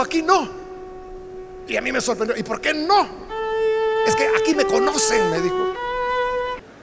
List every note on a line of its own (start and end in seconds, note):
0.00 3.29 F#4
3.29 4.52 A4
4.54 4.94 G4
4.94 5.35 A4
5.35 5.74 F#4
5.74 6.56 B4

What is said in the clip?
aquí no. Y a mí me sorprendió, ¿y por qué no? Es que aquí me conocen, me dijo.